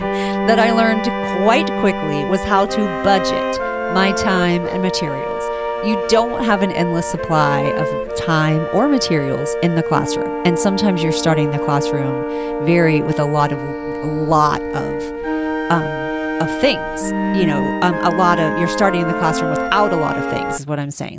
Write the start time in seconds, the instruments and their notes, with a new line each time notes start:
0.00 cello G3, saxophone G4, flute B4, clarinet D5
2.67 cello C4, flute C5, clarinet D#5
3.56 cello A3, saxophone F4, clarinet F5
4.46 cello A#3, flute A#4, clarinet D5
7.16 cello A3, flute C5, clarinet C5
8.06 cello A#3, flute A#4, clarinet D5
9.85 saxophone D4, clarinet F5
15.21 saxophone D#4, cello D#4, clarinet G5
17.00 cello G3, clarinet A#5
17.88 cello G#3, flute C5, clarinet G#5
18.81 cello A3, clarinet F5
19.26 saxophone C4
19.71 cello A#3, saxophone C#4, flute A#4
20.14 flute G#4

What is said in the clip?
that I learned quite quickly was how to budget my time and materials. You don't have an endless supply of time or materials in the classroom. And sometimes you're starting the classroom very with a lot of a lot of um of things you know, um, a lot of you're starting in the classroom without a lot of things, is what I'm saying.